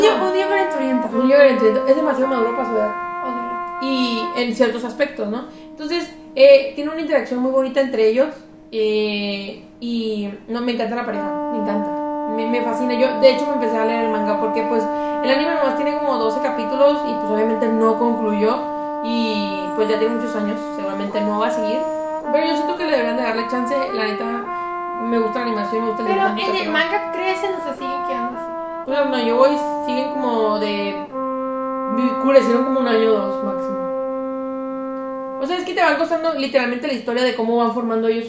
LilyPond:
\new Staff \with { instrumentName = "trombone" } { \time 4/4 \tempo 4 = 54 dis'4 c'4 f'2 | dis'1~ | dis'2 d'2~ | d'1~ |
d'2. dis'4 | d'8 dis'8 f'8 g'8 f'2 | e'4 f'8 e'8 d'2 | c'1 | }